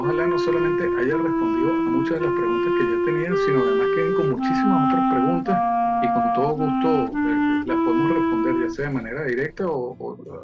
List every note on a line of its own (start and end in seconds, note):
0.00 1.08 F4
1.08 2.16 E4
2.16 3.25 F4
3.28 4.35 G4
4.35 5.43 C4
5.43 6.52 A#3
6.55 7.09 C4
7.10 7.64 D4
7.65 8.74 E4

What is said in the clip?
ojalá no solamente haya respondido a muchas de las preguntas que ya tenían, sino además queden con muchísimas otras preguntas y con todo gusto eh, las podemos responder ya sea de manera directa o,